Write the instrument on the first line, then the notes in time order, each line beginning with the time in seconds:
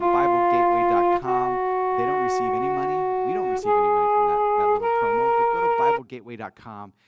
saxophone
0.00 F4
1.21 F#4
3.62 G#4
4.79 A#4